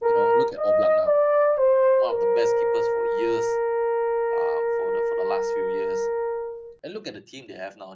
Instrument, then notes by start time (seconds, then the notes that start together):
horn
0.01 A#4
0.57 D#5
1.06 D5
1.57 C5
2.09 A#4